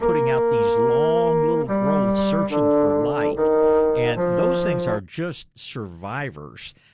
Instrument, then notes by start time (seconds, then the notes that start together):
bassoon
0.00 A#3
1.67 G3
2.48 D3
3.36 D#3
4.15 F3